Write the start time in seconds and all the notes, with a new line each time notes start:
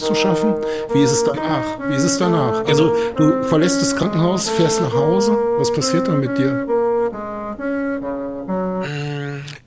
0.00 D#3
0.88 A#3
1.35 D#4
1.78 C#4
2.20 A3
2.65 A#3
3.14 C4
3.57 C#4
3.99 G#3
4.44 A3
4.90 A#3
5.79 C4
6.23 C#4
6.66 A#3
7.11 G#3
7.57 C#4
8.00 C#3
8.47 F#3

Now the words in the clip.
zu schaffen. Wie ist es danach? Wie ist es danach? Also, genau. Also du verlässt das Krankenhaus, fährst nach Hause, was passiert dann mit dir? Mm,